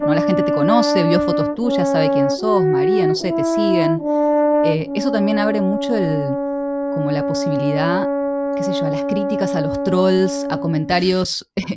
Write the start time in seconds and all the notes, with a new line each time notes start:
0.00 D4
1.61 C#4
2.38 F#4
3.20 E4
3.98 D4
4.79 C#4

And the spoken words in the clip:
¿no? La gente te conoce, vio fotos tuyas, sabe quién sos, María, no sé, te siguen. Eh, eso también abre mucho el, como la posibilidad, qué sé yo, a las críticas, a los trolls, a comentarios